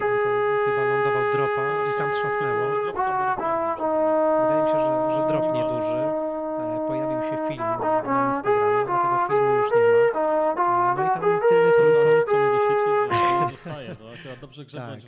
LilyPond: \new Staff \with { instrumentName = "trombone" } { \time 4/4 \tempo 4 = 142 gis'1~ | gis'2. fis'4 | e'4 dis'2.~ | dis'1~ |
dis'2 e'8 dis'8 cis'4 | gis'4 f'4 gis'4 ais'4 | dis'4 f'4 fis'8 gis'8 ais'4~ | ais'4 gis'2 f'4 | }